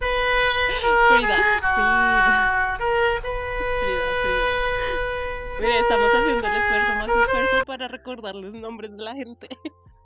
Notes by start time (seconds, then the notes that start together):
0.01 B4
0.81 A#4
1.21 G#4
1.61 F#4
2.79 A#4
3.23 B4
5.62 A#4
6.42 G#4
7.07 A#4
7.27 C5